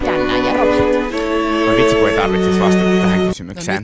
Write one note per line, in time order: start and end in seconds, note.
0.00 1.11 B3
0.00 1.09 D4
0.00 0.56 F#4
0.00 1.11 B4
0.56 1.12 G#4
1.09 2.22 A3
1.09 2.20 E4
1.09 3.33 A4
1.09 2.19 C#5
2.19 3.33 F#3
2.19 3.33 F#4
2.19 3.31 D#5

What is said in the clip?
kännäjiä, Robert? Voi vitsi, kun ei tarvitsisi vastata tähän No kysymykseen.